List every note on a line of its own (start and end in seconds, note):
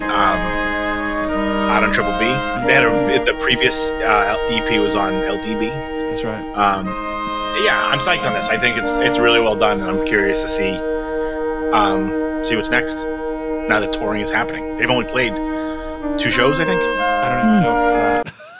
0.00 0.64 G#2
0.00 2.60 D#4
0.00 1.28 G#4
0.00 0.97 C5
0.64 1.29 G#3
0.97 1.29 C#5
1.28 1.98 G3
1.28 1.93 A#4
1.28 1.94 D#5
1.94 2.62 G#3
1.94 2.59 C5
1.94 3.27 F5
2.60 3.27 A#3
2.60 3.25 D4
2.60 6.84 A#4
3.25 6.85 D#3
3.25 8.80 D#4
3.25 6.82 G5
6.82 8.80 G#3
6.82 8.81 C5
6.82 8.12 D#5
8.19 9.46 F5
8.81 9.46 A#3
8.81 9.46 D4
8.81 16.31 A#4
9.46 15.00 D#3
9.46 17.60 D#4
9.46 16.96 G5
15.00 15.98 D#4
16.00 16.32 D4
16.31 16.63 C4
16.31 17.61 C5
16.63 16.94 A#3
16.94 17.59 G#3
16.94 18.23 F5
17.60 18.23 A#3
17.60 18.23 D4
17.60 17.93 A#4
17.93 18.23 G#4